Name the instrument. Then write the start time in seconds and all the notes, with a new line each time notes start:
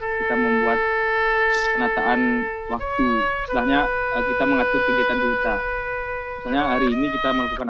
oboe
0.00 A4
2.79 C#5
3.48 B4
6.57 C#5
6.90 D#5